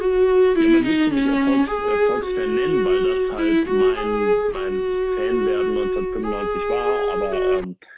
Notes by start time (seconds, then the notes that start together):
0.00 F#4
0.55 E4
0.83 D#4
1.11 C#4
1.66 G#4
2.22 F#4
3.38 E4
3.66 F#4
3.95 G#4
4.54 F#4
6.23 G#4
7.31 F#4